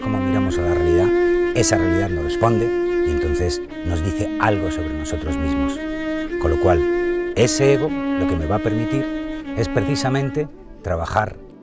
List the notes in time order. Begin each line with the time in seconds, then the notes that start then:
0.00 C4
0.50 F4
1.55 E4
2.08 F4
3.70 D#4
5.25 C#4
5.75 D#4
6.29 F4
7.37 D#4
7.87 C#4
8.39 D#4
9.44 C#4